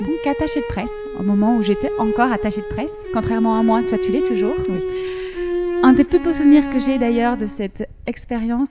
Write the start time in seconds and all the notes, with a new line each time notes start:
0.00 A#4
0.79 G#4
3.04 F#4
5.34 F4
6.08 C#4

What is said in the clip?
tant qu'attaché de presse, au moment où j'étais encore attachée de presse. Contrairement à moi, toi tu l'es toujours. Oui. Un des plus beaux souvenirs que j'ai d'ailleurs de cette expérience,